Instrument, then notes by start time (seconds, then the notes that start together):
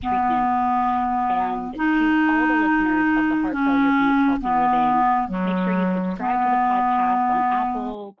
clarinet
0.02 B3
1.75 D#4
3.52 C#4
4.40 B3
5.28 F#3
6.19 B3